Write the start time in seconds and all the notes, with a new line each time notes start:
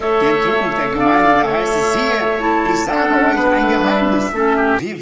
0.00 A3 A4 C#5 E5
0.94 D4 D5 F5
1.42 A3 C#5 E5
2.39 E4 A5
2.87 D4 A4 F#5
3.10 C#4
3.35 B3 B4
3.61 A3
3.82 G3 E5
4.32 A3 C#4 A4
4.56 G4